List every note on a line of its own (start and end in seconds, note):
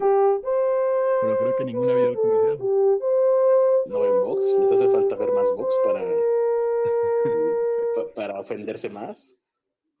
0.00 0.42 G4
0.43 1.71 C5
1.73 2.14 B4
2.14 2.57 A4
2.59 3.00 G4
3.00 3.86 C5
3.89 4.28 B4
4.28 5.14 G4
5.15 5.58 B4
5.59 5.99 C5
5.99 8.13 A#4